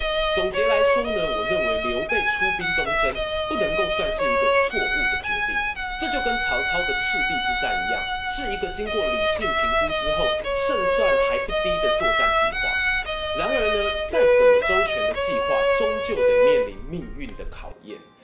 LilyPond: \new Staff \with { instrumentName = "violin" } { \time 4/4 \tempo 4 = 115 dis''4 cis''4 dis''2 | gis''4 fis''8 e''8 dis''2 | cis''4 fis''4 gis''4 fis''4~ | fis''1~ |
fis''4 dis''4 e''4 dis''4 | cis''2 dis''4 e''4 | fis''4 dis''2 b'4 | e''8 dis''8 cis''2 b'4 | }